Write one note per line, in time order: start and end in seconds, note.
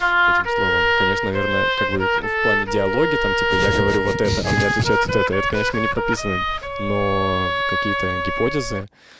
0.00 0.44 F4
0.45 1.33 A#4
1.33 1.99 C5
1.99 2.21 A#4
2.22 2.66 A4
2.66 4.42 A#4
4.43 4.84 G#4
4.84 5.06 A#4
5.08 5.30 B4
5.31 5.52 C#5
5.52 5.72 B4
5.72 5.94 C#5
5.96 6.16 A#4
6.16 6.60 D#5
6.61 8.82 C#5